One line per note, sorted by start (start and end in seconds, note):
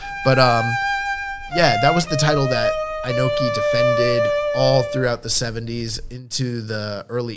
0.00 1.50 G5
1.50 2.02 F5
2.06 3.08 D#5
3.08 5.15 D5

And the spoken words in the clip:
but um, yeah, that was the title that Inoki defended all throughout the '70s into the early